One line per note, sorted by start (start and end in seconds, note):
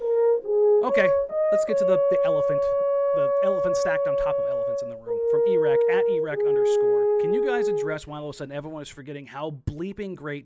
0.00 0.42 A#4
0.43 0.85 G#4
0.85 1.27 C#5
1.29 1.68 D#5
1.68 5.03 C#5
5.06 6.31 A#4
6.31 7.99 G#4